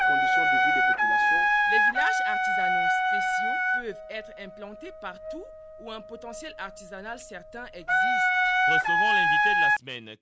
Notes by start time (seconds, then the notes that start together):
0.00 F#5
0.97 G#5
1.94 F#5
3.84 D#5
7.87 F#5
8.84 G#5